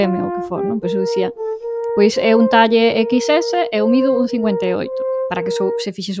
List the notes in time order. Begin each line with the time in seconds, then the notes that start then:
0.00 F4
0.54 G4
0.82 A#4
1.36 A4
1.60 A#4
2.13 C5
2.67 A#4
3.74 C5
4.27 A#4
4.83 C5
5.32 A#4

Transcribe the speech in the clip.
M ou que for, non? Pois eu dicía, pois é un talle XS e eu mido un 58 para que so, se fixes